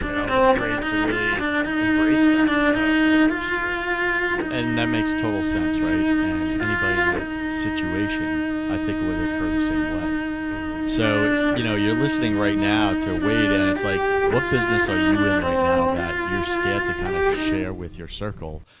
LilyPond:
\new Staff \with { instrumentName = "cello" } { \time 4/4 \tempo 4 = 109 d'8 c'8 d'8 dis'8 f'8 d'8 dis'4~ | dis'8 d'8 dis'4 f'2 | dis'1 | f'4 dis'2.~ |
dis'1 | d'4 dis'2. | d'4 g'4 f'4 dis'8 d'8 | c'4 f'2 g'8 dis'8 | }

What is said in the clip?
And I was afraid to really embrace that uh, for the first year. And that makes total sense, right? And anybody in that situation, I think, would occur the same way. So, you know, you're listening right now to Wade, and it's like, what business are you in right now that you're scared to kind of share with your circle